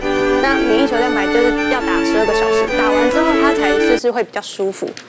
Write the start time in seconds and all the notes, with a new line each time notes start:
0.00 B3 D4 G4 G5
0.44 C#4 E4 A4
0.88 D4 F#5
1.56 G5
1.78 C#4 E4 A5
2.24 A3 A4 C#5
2.67 B3 D4 B4 G5
2.89 F#5
3.10 C#4 E4 E5
3.32 A4
3.55 D4 F#5
3.78 E4 G5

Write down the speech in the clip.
那免疫球蛋白就是要打十二个小时，打完之后他才就是会比较舒服，